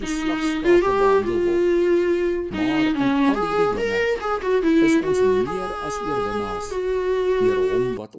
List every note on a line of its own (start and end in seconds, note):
0.02 0.64 D#4
0.64 0.81 F4
0.81 1.23 G4
1.24 2.50 F4
2.53 2.94 D#4
2.94 3.35 C#4
3.35 3.76 G#4
3.77 4.19 A#4
4.20 4.41 G#4
4.41 4.62 F#4
4.62 5.02 E4
5.02 5.44 F#4
5.45 6.70 G#4
6.70 7.96 F#4